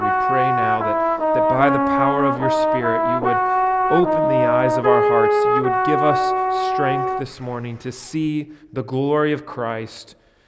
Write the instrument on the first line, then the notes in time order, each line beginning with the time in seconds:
trombone
0.00 F#4
0.80 E4
1.19 D#4
1.57 C#4
2.41 D#4
2.81 E4
3.24 F#4
4.03 D#4
4.83 G#4
5.63 F#4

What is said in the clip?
We pray now that, that by the power of your Spirit, you would open the eyes of our hearts. You would give us strength this morning to see the glory of Christ